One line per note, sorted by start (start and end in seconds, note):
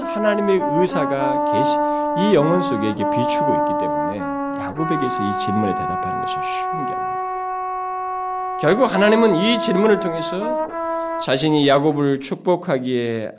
0.00 0.58 E4
0.58 0.87 D4
0.88 1.17 C#4
1.17 2.35 D4
2.38 2.97 C#4
2.97 4.16 D4
4.16 4.75 C#4
4.76 8.91 F#4
8.91 10.39 E4
10.39 10.68 D#4
10.68 11.28 E4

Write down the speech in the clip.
하나님의 의사가 계시, 이 영혼 속에 비추고 있기 때문에 야곱에게서 이 질문에 대답하는 것은 쉬운 게 아닙니다. 결국 하나님은 이 질문을 통해서 자신이 야곱을 축복하기에